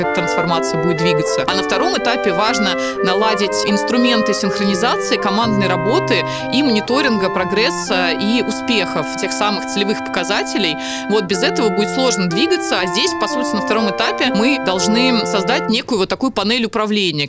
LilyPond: <<
  \new Staff \with { instrumentName = "trumpet" } { \time 4/4 \tempo 4 = 122 f''4 e''2 d''4 | g''4 f''8 e''8 d''4 c''8 d''8 | dis''4 d''2 c''4~ | c''4 g''4 a''2 |
g''1~ | g''2. f''4~ | f''4 g''4 a''2 | g''2 f''2 | }
  \new Staff \with { instrumentName = "horn" } { \time 4/4 a'4 g'4 c''4 a'4 | d''4 c''4 b'4 c''4~ | c''2 b'4 g'4~ | g'4 c''2.~ |
c''1~ | c''1~ | c''2. d''4~ | d''4 c''2. | }
  \new Staff \with { instrumentName = "trombone" } { \time 4/4 d'4 e'4 a'8 e'8 fis'4 | g'2~ g'8 f'8 dis'8 d'8 | c'4 gis'4 g'8 f'8 dis'4~ | dis'2 f'2 |
e'1~ | e'2. a'4~ | a'4 g'4 f'2~ | f'4 e'4 a'2 | }
  \new Staff \with { instrumentName = "tuba" } { \time 4/4 f'8 b8 c'8 b8 a4 d'8 c'8 | b4 c'4 g4 gis4~ | gis4 g8 f8 g4 c4~ | c4 c'8 ais8 gis8 g8 f4 |
c'1~ | c'2. f4~ | f4 e'4 f'8 e'8 d'8 c'8 | ais4 c'4 f2 | }
>>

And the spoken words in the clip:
эта трансформация будет двигаться. А на втором этапе важно наладить инструменты синхронизации командной работы и мониторинга прогресса и успехов тех самых целевых показателей. Вот без этого будет сложно двигаться, а здесь, по сути, на втором этапе мы должны создать некую вот такую панель управления,